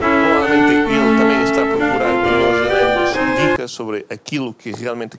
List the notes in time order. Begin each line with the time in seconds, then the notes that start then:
0.00 C#4 E4 A4 E5
0.42 D4 F#5
0.85 A3 C#4 E5
1.77 D4 F5
2.00 C4 F4
2.23 A#3 D5
2.67 B3 G4 G5
2.93 F4
3.12 C4 D#4 C5 G#5
3.36 D4 F4